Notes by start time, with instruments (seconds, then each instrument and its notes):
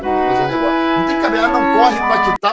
0.00 bassoon D#4, clarinet F#4, oboe B4, flute F#5
0.47 clarinet E4, bassoon E4, flute G#5
1.45 bassoon C#4, oboe C#5, flute A5
1.89 bassoon G#3, clarinet B3, oboe D5, flute G#5
2.01 flute B5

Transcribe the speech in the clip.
uhum. fazer negócio. Não tem cabelo, não corre para quitar,